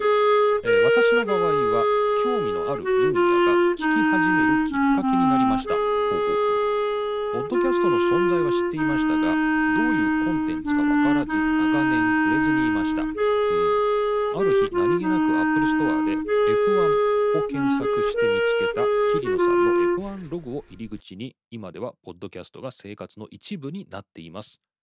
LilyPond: \new Staff \with { instrumentName = "clarinet" } { \time 4/4 \tempo 4 = 96 gis'4 ais'4 gis'2~ | gis'8 fis'8 f'4 dis'4. cis'8 | c'4 gis'2. | f'2 dis'2~ |
dis'4 d'4 dis'2~ | dis'4 gis'2 g'8 f'8 | dis'2 gis'2 | cis'8 gis'8 ais'4 gis'8. fis'16 f'4 | }